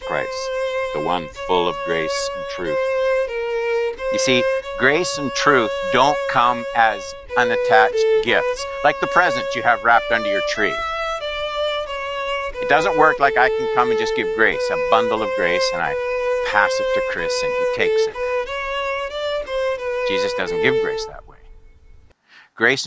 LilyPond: \new Staff \with { instrumentName = "violin" } { \time 4/4 \tempo 4 = 91 c''2 cis''2 | c''4 ais'4 c''4 cis''4~ | cis''2. b'4 | a'8 b'8 cis''2 d''4 |
e''4 d''4 cis''4 b'4 | a'2 b'4 c''4 | b'4 c''4 b'4 a'8 b'8 | cis''4 d''8 c''8 b'4 a'4 | }